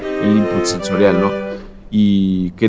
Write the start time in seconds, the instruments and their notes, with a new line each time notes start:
0.00 cello C4, viola D#4, clarinet G4, violin D#5
0.38 viola F4, clarinet A4
0.78 cello G3, viola G4, clarinet B4, violin D5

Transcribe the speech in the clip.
el input sensorial, ¿no? Y qué